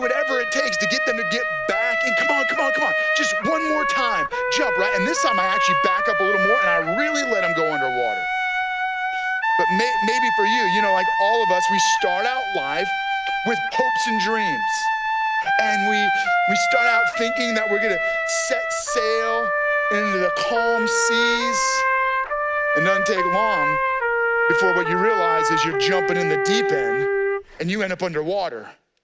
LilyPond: \new Staff \with { instrumentName = "trumpet" } { \time 4/4 \tempo 4 = 70 dis''2 e''4 dis''4 | cis''4 b'4 cis''4 d''4 | e''4 fis''2 a''4~ | a''2 g''2 |
a''2 g''4 f''4 | e''2 d''2 | ais'4 c''4 d''4 c''4 | ais'4 a'4 g'2 | }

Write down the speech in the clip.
whatever it takes to get them to get back in. Come on, come on, come on. Just one more time, jump, right? And this time I actually back up a little more and I really let them go underwater. But may, maybe for you, you know, like all of us, we start out life with hopes and dreams. And we, we start out thinking that we're gonna set sail into the calm seas. And doesn't take long before what you realize is you're jumping in the deep end and you end up underwater.